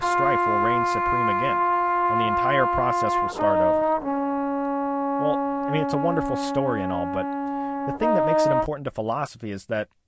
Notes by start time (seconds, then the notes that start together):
0.01 F4
3.38 D#4
4.01 C#4
8.00 D#4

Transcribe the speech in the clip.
strife, will reign supreme again, and the entire process will start over. Well, I mean, it's a wonderful story and all, but the thing that makes it important to philosophy is that